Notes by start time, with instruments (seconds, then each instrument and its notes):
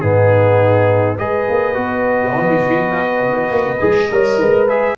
0.00 tuba G#2, trombone B3, horn D#4, trumpet G#4
1.18 tuba G#3, trombone G#4, horn B4, trumpet D#5
1.49 tuba A#3
1.74 tuba B3, trombone F#4
3.50 tuba A#3
3.80 tuba G#3, trombone G#4
4.11 tuba G3, trombone A#4, horn C#5
4.40 tuba G#3, horn B4
4.68 trombone G#4, trumpet E5